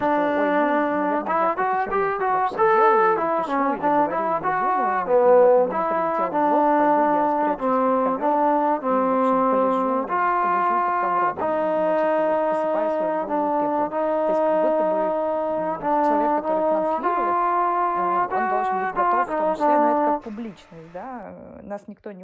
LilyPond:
\new Staff \with { instrumentName = "trombone" } { \time 4/4 \tempo 4 = 95 d'2 e'8 fis'8 g'8 fis'8 | a'4 e'8 cis'8 d'8 e'8 fis'4 | b4 e'4 d'2 | c'4 d'4 c'2 |
f'2 dis'2~ | dis'4 d'4 dis'2~ | dis'4 d'4 dis'4 f'4~ | f'4 fis'4 f'8 dis'8 d'4 | }